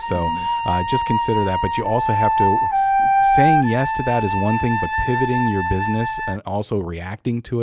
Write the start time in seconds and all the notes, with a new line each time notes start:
0.00 A#5
1.83 A5
2.71 G5
3.62 A5